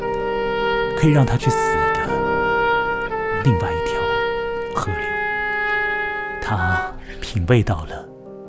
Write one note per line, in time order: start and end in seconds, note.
0.00 1.38 A#4
1.41 2.07 A4
2.07 3.10 A#4
3.10 3.44 A4
3.44 4.82 A#4
4.85 6.56 G#4
6.56 6.91 F#4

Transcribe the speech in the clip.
可以让他去死的另外一条河流，他品味到了